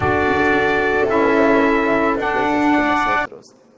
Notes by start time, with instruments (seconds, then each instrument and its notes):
0.00 double bass D4, saxophone F#4, viola A4, trumpet D5
1.08 double bass C#4, saxophone E4, trumpet E5
2.17 double bass D4, saxophone D4, trumpet F#5
2.73 viola D5